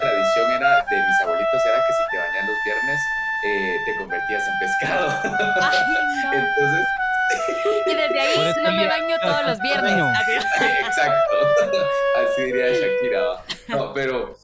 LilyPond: \new Staff \with { instrumentName = "clarinet" } { \time 4/4 \tempo 4 = 144 e''4. f''8 g''4 e''4~ | e''4 a''2.~ | a''4.~ a''16 g''2~ g''16~ | g''8. fis''2 g''4~ g''16~ |
g''8. fis''4 e''2~ e''16~ | e''2. fis''4~ | fis''4 g''4 fis''8 e''8 d''4 | cis''2 b'2 | }